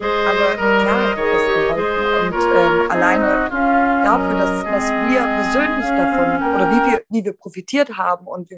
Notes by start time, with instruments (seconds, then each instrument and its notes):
0.00 bassoon G#3, clarinet G#4, oboe C5, flute D#5
0.57 bassoon G3, oboe A#4, clarinet A#4
0.86 oboe C5
1.15 bassoon D#3, clarinet G#4, oboe C#5
1.45 clarinet G4
1.73 bassoon G#3, clarinet G#4, oboe C5
2.31 bassoon A#3, clarinet F4, oboe A#4, flute C#5
2.89 bassoon C4, clarinet D#4, oboe G#4, flute D#5
3.20 oboe F#4
3.49 clarinet C#4, bassoon C#4, oboe F4, flute F5
4.07 bassoon F#3, oboe A#4, flute D#5
4.64 bassoon G#3, clarinet C4, oboe G#4
5.80 bassoon C#4, clarinet C#4, flute F5
6.10 bassoon C4
6.40 bassoon A#3, oboe A#4, flute G5